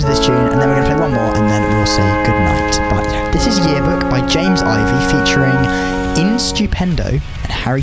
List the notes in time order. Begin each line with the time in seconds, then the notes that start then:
0.00 A3 C#4 E4 C#5
0.55 F#4
1.09 G#3 G#4 C5
1.15 D#4
3.33 F3 C#4 C#5
4.42 F#3 F#4 A#4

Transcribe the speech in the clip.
to this tune and then we're going to play one more and then we'll say good night. But yeah, this is Yearbook by James Ivy featuring Instupendo and Harry